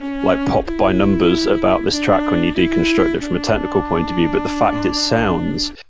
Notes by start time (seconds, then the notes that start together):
0.00 C#4
0.66 E4
1.91 D4
2.55 E4
3.19 D4